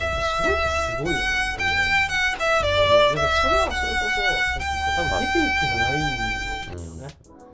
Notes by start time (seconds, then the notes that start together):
0.00 E5
1.04 F#5
1.58 G5
2.08 F#5
2.39 E5
2.62 D5
3.16 E5
3.70 F#5
4.59 G5